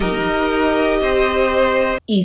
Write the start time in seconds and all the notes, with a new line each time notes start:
0.00 D#4 G4 A#4 D#5
1.01 C4 C5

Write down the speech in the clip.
y, y